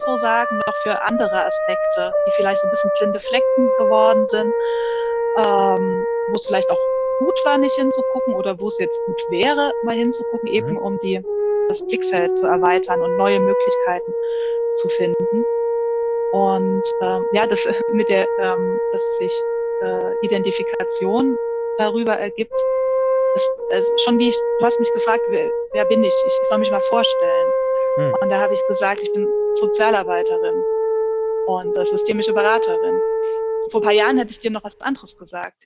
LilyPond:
\new Staff \with { instrumentName = "horn" } { \time 4/4 \tempo 4 = 56 d''4 dis''4 d''4 c''4 | ais'2 c''2 | ais'2~ ais'8 gis'8 fis'4 | b'4 ais'2.~ |
ais'1~ | ais'4 c''4 ais'2 | c''2. gis'4 | a'4. gis'8 a'4. gis'8 | }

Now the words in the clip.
so sagen, noch für andere Aspekte, die vielleicht so ein bisschen blinde Flecken geworden sind, ähm, wo es vielleicht auch gut war, nicht hinzugucken oder wo es jetzt gut wäre, mal hinzugucken, eben mhm. um die, das Blickfeld zu erweitern und neue Möglichkeiten zu finden. Und ähm, ja, das mit der, ähm, dass sich äh, Identifikation darüber ergibt, das, also schon wie ich, du hast mich gefragt, wer, wer bin ich? ich? Ich soll mich mal vorstellen. Hm. Und da habe ich gesagt, ich bin Sozialarbeiterin. und äh, systemische Beraterin. Vor ein paar Jahren hätte ich dir noch was anderes gesagt.